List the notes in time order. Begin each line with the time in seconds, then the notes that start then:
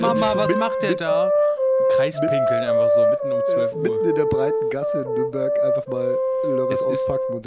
0.00 C5
1.05 D5
1.57 C5
2.14 E5
2.65 D5
3.18 C#5
3.72 A4
4.79 D5
5.05 A4
5.32 D5
5.86 C5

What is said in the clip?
Mama, was mit- macht der mit- da? Kreispinkeln einfach so, mitten um 12 Ja, Uhr. Mitten in der breiten Gasse in Nürnberg einfach mal Lörres ist- auspacken und